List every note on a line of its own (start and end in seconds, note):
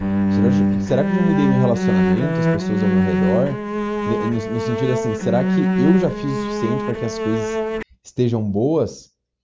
0.00 0.85 G2
0.89 1.74 G3
1.74 2.17 F#3
2.19 2.59 E3
2.59 3.46 F#3
3.48 4.32 G#3
4.32 5.19 A3
5.21 6.07 F#3
6.07 6.94 G#3
6.94 7.81 A3